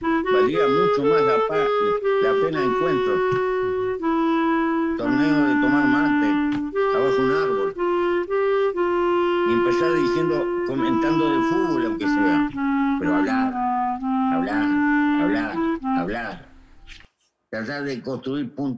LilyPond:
\new Staff \with { instrumentName = "clarinet" } { \time 4/4 \tempo 4 = 120 e'8 fis'8 gis'4 a'4 gis'4 | g'4 fis'2. | e'2 d'2~ | d'4. g'2 f'8~ |
f'8 g'4 f'2~ f'8~ | f'4. e'2~ e'8 | d'4 cis'4 d'8 c'8 b4 | c'4 d'2 e'8 c'8 | }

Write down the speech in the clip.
valdría mucho más la, la pena encuentro. Torneo de tomar mate, abajo un árbol. Y empezar diciendo, comentando de fútbol, aunque sea. Pero hablar, hablar, hablar, hablar. Tratar de construir